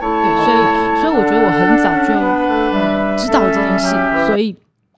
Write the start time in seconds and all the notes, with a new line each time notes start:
0.00 A3 E4 C#5 A5
1.07 D3 D4 A4 F#5
1.65 D4
1.91 C#4
2.19 B3 B4
2.48 A3
2.71 G3 E5
3.26 A3 C#4 A4
3.53 G3
3.81 F#3 G4
4.11 E3